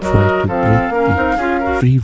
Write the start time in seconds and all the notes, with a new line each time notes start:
0.00 F#3 F#4 A#4 D#5
0.47 F3 C4 A4 F5
0.89 A#3 C#4 A#4
1.15 C4 D#4
1.36 C#4 F4 G#4
1.59 F#4 A#4